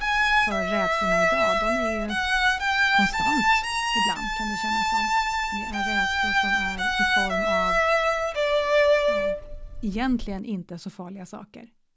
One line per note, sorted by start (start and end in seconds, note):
0.00 0.51 G#5
0.51 2.07 E5
2.08 2.59 F#5
2.59 3.11 G5
3.12 3.63 A5
3.63 4.15 A#5
4.15 5.72 A5
5.72 6.77 G5
6.78 7.29 F#5
7.29 8.34 E5
8.35 9.39 D5